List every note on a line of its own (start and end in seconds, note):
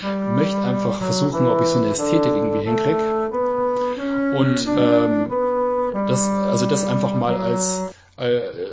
0.02 0.99 G3
0.99 1.31 F#3
1.31 1.97 E3
1.97 2.63 D3
2.65 3.30 A3
3.30 3.96 B3
3.96 4.62 C#4
4.65 5.29 D4
5.29 5.93 B3
5.93 7.24 G3
7.26 7.92 F#3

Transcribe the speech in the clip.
möchte einfach versuchen, ob ich so eine Ästhetik irgendwie hinkriege. Und mhm. ähm, das, also das einfach mal als, äh,